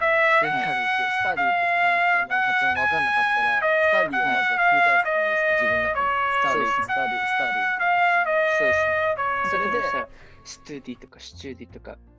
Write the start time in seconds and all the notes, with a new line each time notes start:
0.00 E5
0.43 F#5
1.36 F5
2.29 F#5
2.75 G#5
3.61 D#5
4.12 F#5
4.58 F5
5.04 D#5
5.94 C#5
6.88 F#5
7.79 F5
8.25 D#5
9.16 C#5